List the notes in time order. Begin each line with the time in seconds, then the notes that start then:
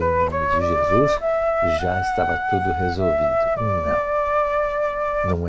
0.00 B4
0.31 C#5
0.59 D5
1.20 E5
1.78 F#5
2.98 E5
3.56 D5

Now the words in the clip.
em nome de Jesus, já estava tudo resolvido. Não. Não